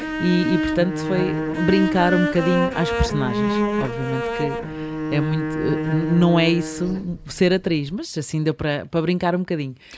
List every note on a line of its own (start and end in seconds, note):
0.00 0.77 D#4
0.79 1.55 D#3
1.55 1.93 D#4
1.97 2.35 D4
2.36 2.72 C4
2.72 3.09 A#3
3.09 3.85 G#3
3.85 4.62 A#3
4.63 6.94 D#3